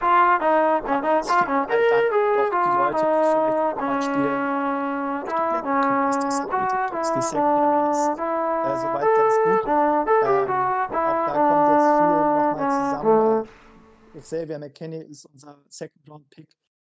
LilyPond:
\new Staff \with { instrumentName = "trombone" } { \time 4/4 \tempo 4 = 143 f'4 dis'4 cis'8 dis'8 f'8 cis'8 | ais'4 gis'4 f'4 dis'4~ | dis'4 cis'2.~ | cis'8 e'4 cis'2 fis'8~ |
fis'8 e'4 d'2 e'8~ | e'4. a'4. d'4 | a'8 g'8 fis'4 e'4 d'4~ | d'2 cis'4 a4 | }